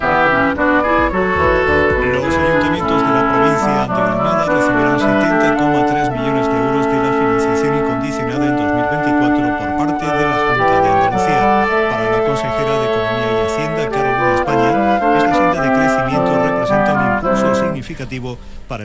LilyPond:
<<
  \new Staff \with { instrumentName = "flute" } { \time 4/4 \tempo 4 = 108 e''4 d''4 cis''4 b'4~ | b'4 a'2 d''4~ | d''4 e''4 fis''4 e''4~ | e''2. fis''4~ |
fis''2. g''4 | fis''4 e''2.~ | e''4 g''4 f''2 | e''4 d''2 c''4 | }
  \new Staff \with { instrumentName = "oboe" } { \time 4/4 g'4 fis'8 gis'8 a'2 | gis'4 e'2 d'8 e'8 | fis'4 b'8 g'8 a'2~ | a'1~ |
a'2 d''4. cis''8 | d''2 cis''2~ | cis''4 d''4 c''8 b'8 c''8 d''8 | g'4 a'4 g'8 f'8 e'4 | }
  \new Staff \with { instrumentName = "clarinet" } { \time 4/4 b8 cis'8 d'8 e'8 fis'2 | e'8 d'8 cis'4. b8 a4 | d'2. cis'4~ | cis'2. d'4~ |
d'2 a'4 g'4 | a'1~ | a'4 g'8 f'8 e'4 d'4 | c'2 b4 g4 | }
  \new Staff \with { instrumentName = "bassoon" } { \time 4/4 e4 b4 fis8 e8 d8 b,8 | e4 a,4 a8 g8 fis4 | b8 a8 g8 a8 d4 a4~ | a2. d'4~ |
d'2 d4 e4 | fis8 g8 a2.~ | a4. b8 a8 g8 a8 b8 | c'4 f4 g4 c4 | }
>>